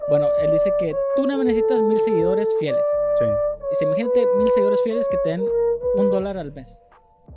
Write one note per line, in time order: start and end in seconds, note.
0.00 0.90 D5
0.90 1.33 C#5
1.33 2.67 A4
2.67 3.56 D5
3.59 4.01 C#5
4.01 4.89 B4
4.89 5.34 C#5
5.37 5.80 A#4
5.80 6.25 B4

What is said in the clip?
Bueno, él dice que tú no necesitas mil seguidores fieles. Sí. Dice, imagínate mil seguidores fieles que te den un dólar al mes.